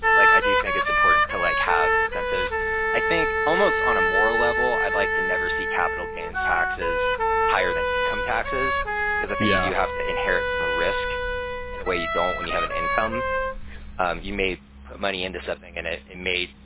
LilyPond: \new Staff \with { instrumentName = "oboe" } { \time 4/4 \tempo 4 = 142 a'4 b'8 cis''8 d''4 cis''4 | a'4 b'4 a'2~ | a'1~ | a'2. fis'4 |
b'4 a'4 b'2 | cis''4 gis'4 cis''4 b'4~ | b'1 | e''4. dis''8 cis''4 c''4 | }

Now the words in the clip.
Like I do think it's important to like have incentives. I think almost on a moral level, I'd like to never see capital gains taxes higher than income taxes because I think Yeah. you do have to inherit some risk in a way you don't when you have an income. Um, you may put money into something and it, it may,